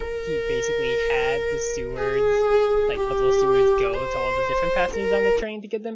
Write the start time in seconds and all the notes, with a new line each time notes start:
0.00 A#4
1.96 G#4
2.96 G4
3.93 C5
4.93 A#4